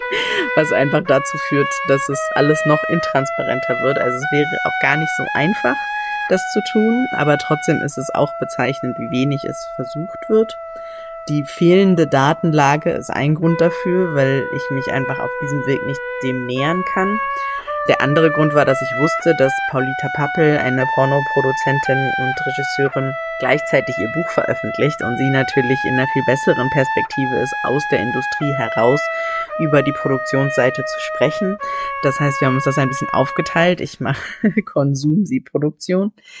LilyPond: \new Staff \with { instrumentName = "trumpet" } { \time 4/4 \tempo 4 = 57 b'4 cis''4 dis''4 e''4 | fis''4 gis''4 fis''4. e''8~ | e''1~ | e''8. b'2. cis''16~ |
cis''8. d''4 e''8 fis''16 g''16 fis''4 a''16~ | a''8. g''8 fis''8 e''2 fis''16~ | fis''16 gis''8 a''4 gis''4~ gis''16 e''4 | dis''2 cis''2 | }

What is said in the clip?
was einfach dazu führt, dass es alles noch intransparenter wird. Also es wäre auch gar nicht so einfach, das zu tun, aber trotzdem ist es auch bezeichnend, wie wenig es versucht wird. Die fehlende Datenlage ist ein Grund dafür, weil ich mich einfach auf diesem Weg nicht dem nähern kann. Der andere Grund war, dass ich wusste, dass Paulita Pappel, eine Pornoproduzentin und Regisseurin, gleichzeitig ihr Buch veröffentlicht und sie natürlich in einer viel besseren Perspektive ist, aus der Industrie heraus über die Produktionsseite zu sprechen. Das heißt, wir haben uns das ein bisschen aufgeteilt. Ich mache Konsum, sie Produktion.